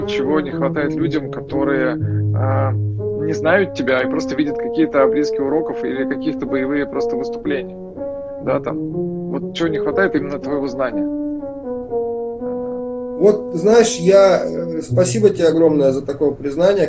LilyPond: \new Staff \with { instrumentName = "tuba" } { \time 4/4 \tempo 4 = 121 gis8 fis8 e8 dis8 cis4 dis4 | gis,2 gis4 cis'4 | c'4 ais4 a4 ais4 | c'4 cis'4 ais4 fis4 |
cis'4 cis8 dis8 f4 fis8 gis8 | ais8 fis8 cis'4 d'4 cis'8 b8 | ais4 b2.~ | b2 b,4 e4 | }